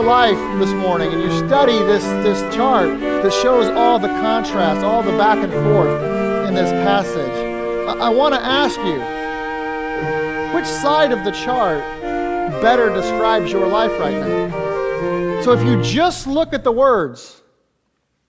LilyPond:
<<
  \new Staff \with { instrumentName = "flute" } { \time 4/4 \tempo 4 = 120 b'2 cis''4 d''4 | e''2 d''4 e''4 | fis''4 e''2 d''4 | e''4 f''4 d''2~ |
d''4 ais''4 g''2~ | g''1 | f''4 dis''4 f''8 dis''8 d''4 | dis''4 d''8 c''4. ais'4 | }
  \new Staff \with { instrumentName = "violin" } { \time 4/4 fis'4 g'2 a'4 | b'4 a'8 g'8 fis'8 b'8 a'8 g'8 | fis'4 b'4 a'8 g'8 f'4 | g'4 a'4 f'2~ |
f'4 ais'2.~ | ais'1~ | ais'4 c''2 ais'4~ | ais'8 a'8 ais'4. a'8 f'4 | }
  \new Staff \with { instrumentName = "viola" } { \time 4/4 d'2 e'4 d'4~ | d'4 cis'4 d'8 g'8 fis'8 e'8 | d'2 cis'4 a4 | ais4 c'4 ais2~ |
ais4 f'8 d'8 dis'2~ | dis'1 | f'4 g'4 f'2 | dis'8 f'8 g'4 f'8. dis'16 d'4 | }
  \new Staff \with { instrumentName = "double bass" } { \time 4/4 b8 a8 g4 fis8 e8 fis4 | g4 a4 b4 cis'4 | d'4 g4 a4 d4 | g4 f4 ais2~ |
ais4 d'8 ais8 dis'2 | dis2. dis'4 | d'4 c'8 ais8 a4 ais8 gis8 | g8 f8 dis4 f4 ais,4 | }
>>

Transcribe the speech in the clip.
life this morning and you study this, this chart that shows all the contrast, all the back and forth in this passage, I, want to ask you which side of the chart better describes your life right now? So if you just look at the words,